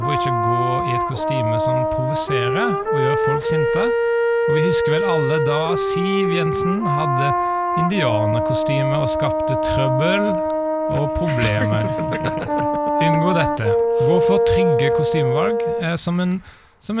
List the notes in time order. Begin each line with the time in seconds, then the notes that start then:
0.00 F4
1.16 D#4
2.27 G4
2.84 A4
3.41 A#4
5.65 G4
6.80 F4
7.91 D#4
12.46 D4
13.60 A#3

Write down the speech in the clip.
på å ikke gå i et kostyme som provoserer og gjør folk sinte. Og vi husker vel alle da Siv Jensen hadde indianerkostyme og skapte trøbbel og problemer. Unngå dette. Gå for trygge kostymevalg. Eh, som, en, som